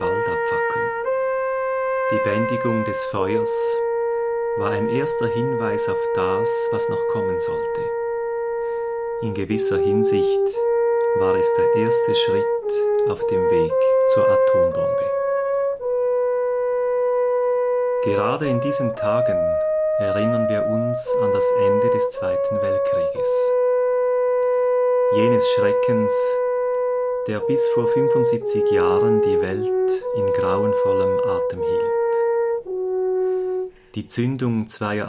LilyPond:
\new Staff \with { instrumentName = "horn" } { \time 4/4 \tempo 4 = 57 ais'4 c''2 ais'4~ | ais'1~ | ais'4 g'4 ais'2 | gis'8 ais'8 c''4 cis''4 b'4~ |
b'4. cis''8 dis''2 | b'4 cis''4 b'2~ | b'2 ais'4 gis'4 | fis'8 b'4. ais'4 fis'4 | }